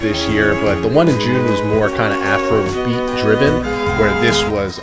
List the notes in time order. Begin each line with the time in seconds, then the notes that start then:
0.00 C#4 E4 G#4 C#5
0.91 G#3 D#4 B4
1.81 A#3 C#4 F#4 C#5
2.73 B3 D#5
3.62 G#3 G#4 F5